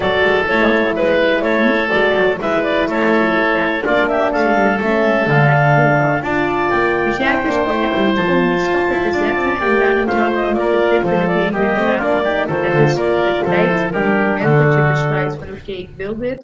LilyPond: <<
  \new Staff \with { instrumentName = "clarinet" } { \time 4/4 \tempo 4 = 125 d''4 cis''4 b'4 cis''4 | d''4 e''8 d''8 cis''2 | d''8 e''8 f''4 e''4 f''4~ | f''4 a''4 g''2~ |
g''4 a''2. | g''4 f''8 dis''8 d''4 c''8 d''8 | dis''4 d''4 c''4 d''4 | c''4 ais'4 a'2 | }
  \new Staff \with { instrumentName = "oboe" } { \time 4/4 a'2 b'4 a'4~ | a'4 b'4 a'2 | f'8 g'8 a'2.~ | a'4 d''2 c''4~ |
c''2. d''4~ | d''4 c''4 ais'4 a'4 | g'4 f'8 g'8 a'4 ais'4 | a'4 g'4 fis'2 | }
  \new Staff \with { instrumentName = "horn" } { \time 4/4 fis'4 e'2. | fis'4 e'2. | d'2 cis'4 d'4~ | d'4 f'2 e'8 d'8 |
e'4 f'2. | g'4 f'2. | ais8 c'8 d'8 dis'8 f'2~ | f'8 e'8 d'2. | }
  \new Staff \with { instrumentName = "double bass" } { \time 4/4 fis8 gis8 a4 gis4 a4 | gis8 fis8 gis4 a2 | ais4 a8 g8 a4 d4~ | d4 d'4 ais4 c'8 ais8 |
a8 g8 f4 f'8 e'8 d'8 c'8 | ais4 a4 ais4 f4 | g8 a8 ais4 dis8 d8 ais4 | f4 g4 d2 | }
>>